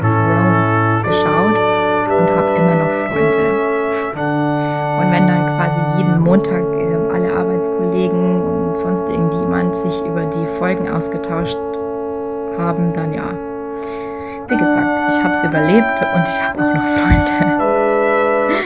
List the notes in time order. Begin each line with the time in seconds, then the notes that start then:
0.00 A2 C#4 E4 A4
1.03 F#3 D4 A4 D5
2.05 G3 B4 E5
3.11 A3 C#4 A4
4.13 D3 D4 F#5
6.20 A3 C#4 E5
14.48 D4 F#5
15.52 C#4 E4 G5
16.54 D4 F#5
17.58 G#3 B4 E5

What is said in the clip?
Thrones geschaut und habe immer noch Freunde. Und wenn dann quasi jeden Montag äh, alle Arbeitskollegen und sonst irgendjemand sich über die Folgen ausgetauscht haben, dann ja. Wie gesagt, ich habe es überlebt und ich habe auch noch Freunde.